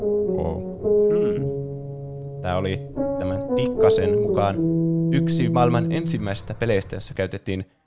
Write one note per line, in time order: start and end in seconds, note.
0.00 0.25 G#3
0.25 0.78 F#3
0.83 1.36 G#3
1.36 2.95 C#3
2.96 3.48 C#4
3.48 3.75 B3
3.77 4.00 A3
4.00 4.27 G#3
4.27 4.54 F#3
4.54 6.13 E3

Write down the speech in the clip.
Wow. Hmm. Tämä oli tämän Tikkasen mukaan yksi maailman ensimmäisistä peleistä, jossa käytettiin